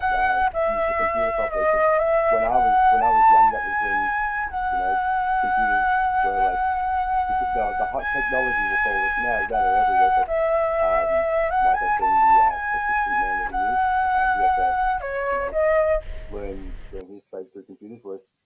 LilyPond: \new Staff \with { instrumentName = "flute" } { \time 4/4 \tempo 4 = 120 fis''4 e''2 dis''4 | e''4 fis''4 a''4 gis''4~ | gis''4 fis''2.~ | fis''1 |
gis''2. fis''4~ | fis''8 e''2~ e''8 fis''8 gis''8 | a''4 gis''2 fis''4~ | fis''2 cis''4 dis''4 | }